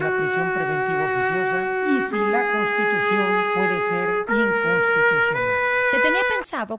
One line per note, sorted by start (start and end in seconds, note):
0.00 2.11 F#4
2.11 4.26 G#4
4.27 5.33 A#4
5.33 6.40 B4